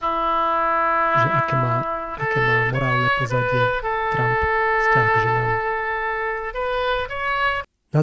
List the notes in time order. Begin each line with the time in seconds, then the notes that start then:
0.01 E4
2.18 A4
2.73 C#5
3.29 B4
3.82 A4
6.54 B4
7.09 C#5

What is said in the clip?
že aké, má, aké má morálne pozadie Trump vzťah k ženám. Na